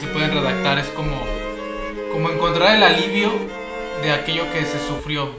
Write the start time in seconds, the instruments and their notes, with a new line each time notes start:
0.00 cello F#3, viola A#4, violin D#5 F#5
0.37 violin C#5 F5
0.77 cello G#3, viola D#4, violin C5 D#5
1.56 violin C#5
1.93 violin G#4 C5
2.69 cello G3, violin A#4
3.47 cello A3, violin C5 F5
4.25 cello B3, viola D4, violin D5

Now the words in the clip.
se pueden redactar, es como, como encontrar el alivio de aquello que se sufrió